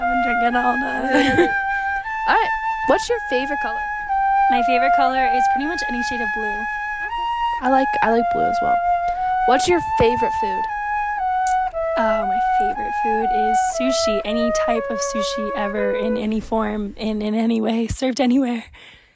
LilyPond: \new Staff \with { instrumentName = "flute" } { \time 4/4 \tempo 4 = 118 f''4 gis''4 g''2 | a''2 gis''2 | g''4 f''4 g''4 gis''4~ | gis''2 ais''4 gis''4 |
f''2 fis''4 a''4~ | a''4 gis''4 fis''4 e''4 | fis''4 gis''4 fis''4 e''4 | dis''4 cis''2 b'4 | }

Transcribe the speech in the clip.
I've been drinking all night. All right, what's your favorite color? My favorite color is pretty much any shade of blue. Okay. I like I like blue as well. What's your favorite food? Oh, my favorite food is sushi. Any type of sushi ever in any form, in in any way, served anywhere.